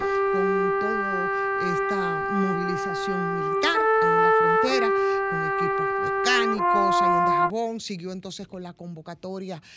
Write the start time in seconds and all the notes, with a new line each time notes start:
0.00 G4
3.73 A4
4.69 G4
6.57 F4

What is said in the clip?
con toda esta movilización militar ahí en la frontera, con equipos mecánicos ahí en Dajabón, siguió entonces con la convocatoria